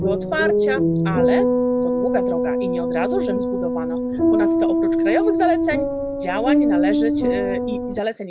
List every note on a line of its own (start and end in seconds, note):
0.00 0.37 F#3
0.37 0.75 G#3
0.75 1.13 E3
1.14 4.18 B3
4.18 5.70 E4
5.71 6.43 C#4
6.43 7.19 D4
7.20 7.96 B3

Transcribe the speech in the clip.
do otwarcia, ale to długa droga i nie od razu Rzym zbudowano. Ponadto oprócz krajowych zaleceń, działań należy, y, i zaleceń